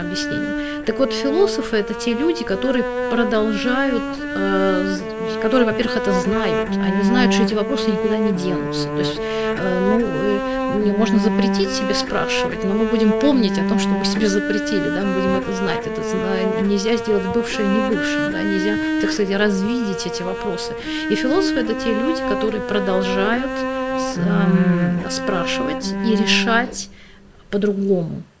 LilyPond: \new Staff \with { instrumentName = "cello" } { \time 4/4 \tempo 4 = 72 d'4 a4 ais4 b4 | cis'4 d'4 a4 b8 a8 | g4 a4 d4 a8 b8 | c'4 g4 c'8 b8 a4 |
g4 d'4 c'8 ais8 a4 | ais4 c'8 d'8 dis'4 ais4~ | ais4 dis'4 c'4 b4 | c'4 f4 c'4 g4 | }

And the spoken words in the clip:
объяснением. Так вот, философы– это те люди, которые продолжают, а, которые, во-первых, это знают, они знают, что эти вопросы никуда не денутся. То есть, а, ну, э, можно запретить себе спрашивать, но мы будем помнить о том, что мы себе запретили, да, мы будем это знать. Это нельзя сделать бывшее не бывшим, да, нельзя, так сказать, развидеть эти вопросы. И философы– это те люди, которые продолжают спрашивать и решать по-другому.